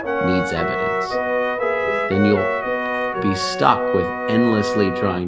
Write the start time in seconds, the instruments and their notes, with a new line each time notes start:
0.00 tuba A#3, trombone C#4, horn C#5, trumpet F#5
0.55 tuba F#3, trombone F#4, horn A#4, trumpet E5
1.09 tuba B3, horn B4, trumpet D#5
1.58 tuba A#3, trombone G#4, trumpet E5
1.86 tuba G#3
2.10 tuba A#3, trombone F#4, horn C#5, trumpet F#5
2.36 trumpet E5
2.62 tuba B3, horn B4, trumpet D#5
3.13 tuba F#3, horn A#4, trumpet C#5
3.40 horn C#5
3.66 tuba B3, horn B4, trumpet D#5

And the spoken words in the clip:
needs evidence, then you'll be stuck with endlessly trying